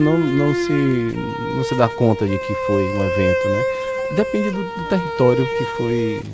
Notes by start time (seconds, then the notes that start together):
0.00 F4
1.13 A#4
2.26 C5
4.52 A#4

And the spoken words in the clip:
não, não se não se dá conta de que foi um evento, né? Depende do, do território que foi.